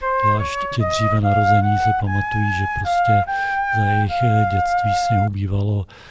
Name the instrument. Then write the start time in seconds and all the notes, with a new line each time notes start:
flute
0.01 C5
0.38 C#5
0.79 D#5
1.22 F5
1.61 F#5
2.05 G#5
2.84 F5
3.26 G5
4.08 F5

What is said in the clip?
zvlášť ti dříve narození se pamatují, že prostě za jejich dětství sněhu bývalo